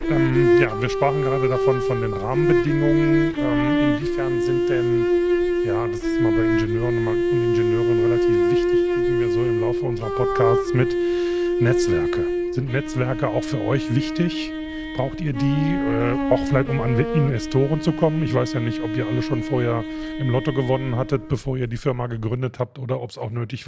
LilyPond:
\new Staff \with { instrumentName = "viola" } { \time 4/4 \tempo 4 = 90 e'8 f'8 g'2~ g'8 f'8 | e'4 d'4 f'2~ | f'4 e'4 f'2~ | f'2. g'4 |
f'2. dis'4~ | dis'2. cis'4~ | cis'4 ais4 dis'2~ | dis'1 | }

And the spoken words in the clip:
Ähm, ja, wir sprachen gerade davon, von den Rahmenbedingungen. Ähm, inwiefern sind denn ja, das ist immer bei Ingenieuren und Ingenieurinnen relativ wichtig, kriegen wir so im Laufe unserer Podcasts mit. Netzwerke. Sind Netzwerke auch für euch wichtig? Braucht ihr die äh, auch vielleicht, um an Investoren zu kommen? Ich weiß ja nicht, ob ihr alle schon vorher im Lotto gewonnen hattet, bevor ihr die Firma gegründet habt, oder ob es auch nötig